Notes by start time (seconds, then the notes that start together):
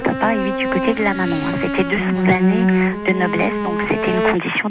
0.00 C4
0.97 C#4
1.96 F#3
2.92 G#3
3.89 A3